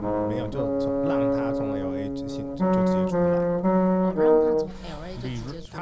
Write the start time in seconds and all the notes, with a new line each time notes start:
0.00 G#2
0.51 C#3
2.58 F#3
3.10 F3
3.62 F#3
4.14 D#3